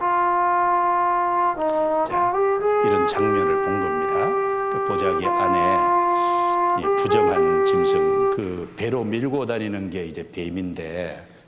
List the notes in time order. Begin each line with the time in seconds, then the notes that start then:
0.00 F4
1.56 D#4
2.09 F4
2.33 G4
2.60 G#4
3.15 G4
5.23 F4
6.82 G4
7.07 G#4
7.33 G4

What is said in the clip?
자, 이런 장면을 본 겁니다. 그 보자기 안에 이 부정한 짐승 그 배로 밀고 다니는 게 이제 뱀인데